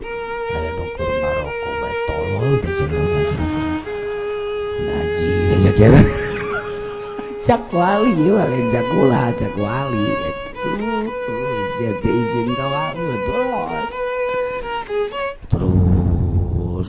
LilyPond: \new Staff \with { instrumentName = "violin" } { \time 4/4 \tempo 4 = 125 ais'2 c''4 ais'4~ | ais'4 gis'8 g'8 gis'4 dis'4 | gis'1~ | gis'1 |
cis''4 b'2. | cis''2 b'8 ais'8 b'4~ | b'4 ais'4 cis''4 b'4~ | b'8 ais'8 b'4. ais'8 gis'8 cis''8 | }